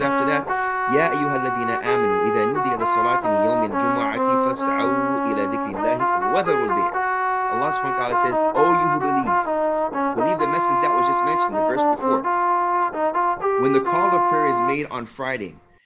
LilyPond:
\new Staff \with { instrumentName = "trombone" } { \time 4/4 \tempo 4 = 130 cis'4 fis'2. | gis'4. fis'8 f'4 dis'4 | cis'4 c'4 cis'2~ | cis'8 dis'8 f'8 fis'8 gis'8 f'8 fis'4~ |
fis'4. f'8 dis'8 f'4 fis'8 | f'8 dis'4 cis'8 dis'8 f'4.~ | f'4 dis'8 d'8 c'8 f'4. | dis'8 f'8 g'4 f'2 | }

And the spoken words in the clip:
after that, Ya ayyuhalladhina amanu idha nudiya lis-salati min yawm al-jum'ati fas'au ila dhikrillahi wa dharul. Allah subhanahu wa ta'ala says, "O you who believe, believe the message that was just mentioned, the verse before. When the call of prayer is made on Friday,